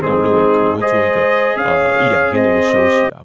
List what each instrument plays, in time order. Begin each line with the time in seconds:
0.00 tuba G#3, trombone C4, horn D#4, trumpet G#4
0.79 trombone G#4, horn C5, trumpet D#5
1.56 tuba C#4, horn C#5, trumpet F5
2.31 tuba C4, horn C5, trumpet D#5
2.74 trombone G4